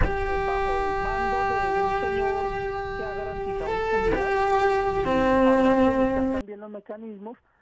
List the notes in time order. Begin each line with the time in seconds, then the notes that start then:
0.04 G4
3.66 A4
4.14 G4
5.04 C4